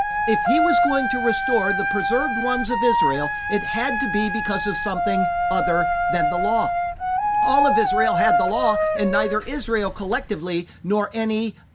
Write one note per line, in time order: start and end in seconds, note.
0.00 0.45 G#5
0.45 0.86 F5
0.86 2.66 G5
2.69 3.13 A#5
3.13 4.92 G#5
4.93 6.95 F5
6.97 7.17 F#5
7.17 7.85 G#5
7.85 8.06 F#5
8.06 8.51 F5
8.52 8.96 D#5
8.96 9.40 C#5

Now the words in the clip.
If he was going to restore the preserved ones of Israel, it had to be because of something other than the law. All of Israel had the law, and neither Israel collectively nor any